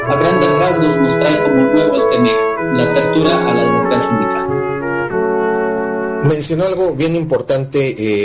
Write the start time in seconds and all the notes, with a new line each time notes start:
0.00 E4 A4 C#5
0.07 C#3
0.32 D3
0.66 E3 G#4 B4
1.29 G#3 B4
1.95 A3 C#5
2.22 A4
2.55 E3 G#4 B4
2.87 D#4
3.19 F3 C#4 C#5
3.83 F#3 A4
4.15 F#4
4.47 C#3 G#4
4.79 F4 A#4
5.08 F#3 A3 C#4 F#4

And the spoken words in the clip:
a grandes rasgos nos trae como nuevo el TEMEC, la apertura a la democracia sindical. Mencionó algo bien importante,